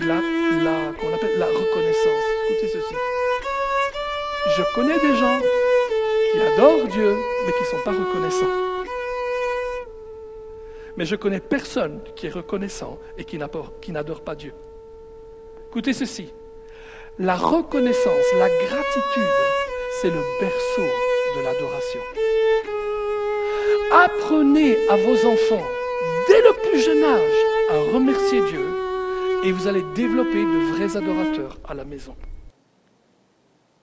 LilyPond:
\new Staff \with { instrumentName = "violin" } { \time 4/4 \tempo 4 = 61 e'4 a'2 b'8 cis''8 | d''4 cis''8 b'8 a'4 b'4 | fis'4 b'4 a'2~ | a'1~ |
a'2 b'4 cis''4 | b'2~ b'8 a'8 gis'4~ | gis'4 a'4 b'4 a'4~ | a'8 g'8 fis'4. e'4 dis'8 | }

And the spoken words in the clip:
la, la, appelle, la reconnaissance. Écoutez ceci. Je connais des gens qui adorent Dieu, mais qui ne sont pas reconnaissants. Mais je connais personne qui est reconnaissant et qui n'adore pas Dieu. Écoutez ceci. La reconnaissance, la gratitude, c'est le berceau de l'adoration. Apprenez à vos enfants, dès le plus jeune âge, à remercier Dieu et vous allez développer de vrais adorateurs à la maison.